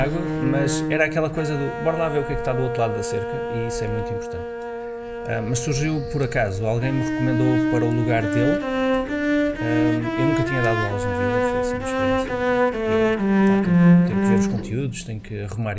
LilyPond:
\new Staff \with { instrumentName = "cello" } { \time 4/4 \tempo 4 = 132 dis2. ais4~ | ais1~ | ais1~ | ais2. dis'4~ |
dis'2 d'4 c'4 | d'4 dis'4 e'4 f'4 | b2 c'4 b4 | a4 g4 f4 g4 | }